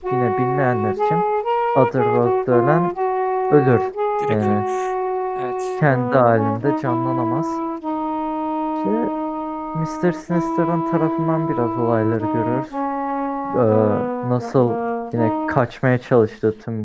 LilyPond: \new Staff \with { instrumentName = "saxophone" } { \time 4/4 \tempo 4 = 123 fis'2 gis'4 ais'4 | gis'8 fis'8 f'4 fis'2 | gis'4 fis'2. | b4 cis'8 dis'8 e'2 |
dis'1~ | dis'4 e'2.~ | e'4 dis'4 cis'2 | b4. ais16 gis16 ais4 dis'4 | }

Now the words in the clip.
yine bilmeyenler için Otherworld'da ölen ölür. Direkt Yani ölür. Evet. kendi halinde canlanamaz. İşte Mr. Sinister'ın tarafından biraz olayları görüyoruz. Ee, nasıl yine kaçmaya çalıştığı tüm